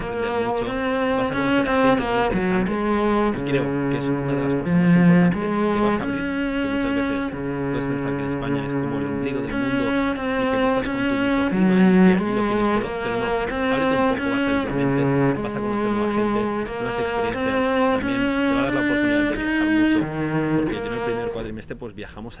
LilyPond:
\new Staff \with { instrumentName = "cello" } { \time 4/4 \tempo 4 = 90 ais4 c'4 cis'8 c'8 ais8 fis8 | gis4 cis2 f4 | gis4 cis'2 cis4~ | cis2~ cis16 cis'4 c'8.~ |
c'16 cis'4 fis4 gis4 ais8.~ | ais16 c'4 cis'8. cis4 gis4~ | gis4 ais4 c'4 cis'4 | d'4 dis'4 dis4 ais4 | }